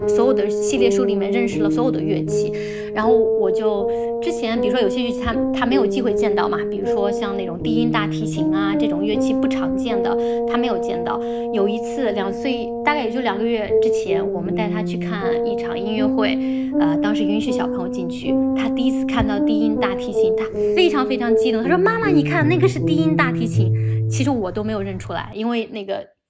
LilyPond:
\new Staff \with { instrumentName = "tuba" } { \time 4/4 \tempo 4 = 79 gis4 g4 dis4 gis4 | a4 ais4 b4 c'8 g8 | gis4 ais4 dis4 dis'8 d'8 | c'4 ais2.~ |
ais2 a8 g8 f4 | ais4 c'4 d'4 b4 | c'4. d'8 b8 a8 gis4 | a8 f8 d8 b,8 e4 a,4 | }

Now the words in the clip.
所有的系列书里面认识了所有的乐器，然后我就之前比如说有些乐器他他没有机会见到嘛，比如说像那种低音大提琴啊这种乐器不常见的，他没有见到。有一次两岁大概也就两个月之前，我们带他去看一场音乐会，呃，当时允许小朋友进去，他第一次看到低音大提琴，他非常非常激动，他说：“妈妈，你看那个是低音大提琴。”其实我都没有认出来，因为那个。